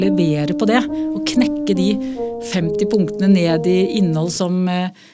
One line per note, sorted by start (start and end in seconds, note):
0.00 0.87 D4
0.88 1.31 D#4
1.35 1.74 D4
1.74 2.15 C4
2.15 2.59 A#3
2.60 3.47 G#3
3.47 4.34 A#3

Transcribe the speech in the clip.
levere på det, og knekke de 50 punktene ned i innhold som eh,